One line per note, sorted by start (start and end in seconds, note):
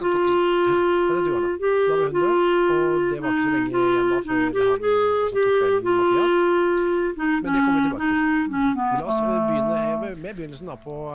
0.00 1.59 F4
1.59 2.11 G4
2.11 3.17 F4
3.18 3.70 D#4
3.70 4.23 F4
4.24 4.50 D#4
4.52 4.78 G4
4.79 5.31 G#4
5.31 5.82 G4
5.82 7.14 F4
7.15 7.42 D#4
7.42 7.95 C#4
7.95 8.49 D#4
8.49 8.74 C#4
8.74 9.01 B3
9.04 10.11 A3